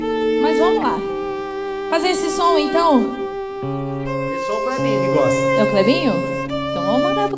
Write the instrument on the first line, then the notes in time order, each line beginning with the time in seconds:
violin
0.00 A4
0.82 G4
4.05 C5
6.49 D5